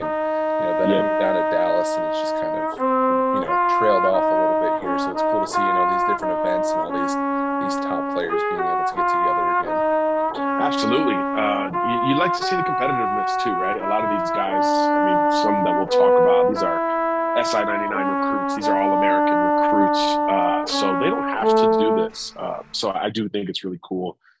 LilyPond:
\new Staff \with { instrumentName = "trombone" } { \time 4/4 \tempo 4 = 87 dis'1 | c'4 f'4 dis'4 cis'8 dis'8 | f'4 dis'4 cis'2 | gis'8 fis'8 f'4 dis'4 cis'4~ |
cis'4 f'4 fis'2 | e'4 d'2 b4 | e'2 cis'4 d'4~ | d'2 cis'4 a4 | }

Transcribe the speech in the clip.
And, you know, then yeah. it moved down to Dallas and it's just kind of, you know, trailed off a little bit here. So it's cool to see, you know, these different events and all these these top players being able to get together again. Absolutely. Uh, you, you, like to see the competitiveness too, right? A lot of these guys, I mean, some that we'll talk about, these are SI 99 recruits, these are all American recruits. Uh, so they don't have to do this. Uh, so I do think it's really cool